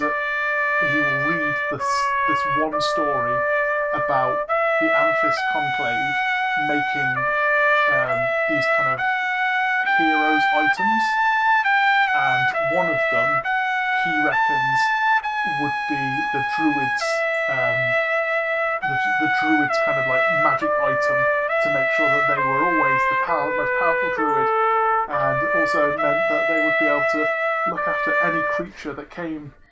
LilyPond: \new Staff \with { instrumentName = "trumpet" } { \time 4/4 \tempo 4 = 67 d''2 cis''4 d''4~ | d''4 e''4 fis''2 | d''4 e''4 fis''4 g''4 | a''4 g''8 fis''8 e''4 fis''4 |
a''4 gis''2 e''4~ | e''4 fis''4 e''4 d''4 | e''4 c''4 b'4 a'4 | d''4 e''2 d''4 | }